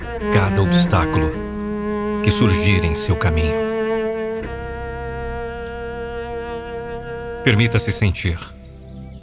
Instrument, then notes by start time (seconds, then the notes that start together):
cello
0.02 A#3
0.20 G#3
0.47 G3
0.64 F3
0.88 D#3
1.33 G#3
3.09 A3
4.45 A#3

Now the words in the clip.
cada obstáculo que surgir em seu caminho. Permita-se sentir.